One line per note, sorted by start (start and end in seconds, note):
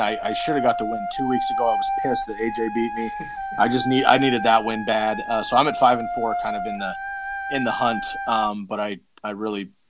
0.00 1.11 F5
1.11 2.24 G5
2.24 3.36 G#5
3.36 4.49 G5
4.49 5.62 G#5
5.63 6.77 F5
6.77 8.46 G5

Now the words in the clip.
I, I should have got the win two weeks ago. I was pissed that AJ beat me. I just need I needed that win bad. Uh, so I'm at five and four, kind of in the in the hunt. Um, but I I really